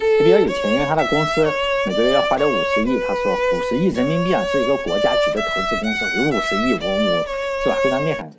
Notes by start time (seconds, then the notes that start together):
0.00 A4
0.47 C#5
0.98 E5
1.44 C#5
1.89 D5
2.37 C#5
2.84 B4
3.95 C#5
4.87 D5
5.36 E5
5.83 F#5
6.31 E5
6.81 D5
7.26 C#5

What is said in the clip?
也比较有钱，因为他的公司。每个月要花掉五十亿。他说五十亿人民币啊，是一个国家级的投资公司，有五十亿，我我是吧？非常厉害。